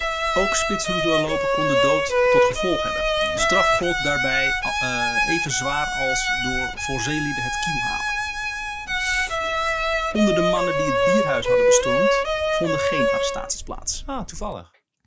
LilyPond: \new Staff \with { instrumentName = "violin" } { \time 4/4 \tempo 4 = 142 e''2 dis''4 cis''4~ | cis''4 b'4 dis''2 | e''4 fis''2 gis''4~ | gis''4 fis''2. |
gis''1~ | gis''4 fis''4 e''2 | dis''4 cis''2 b'4 | cis''4 dis''4 cis''2 | }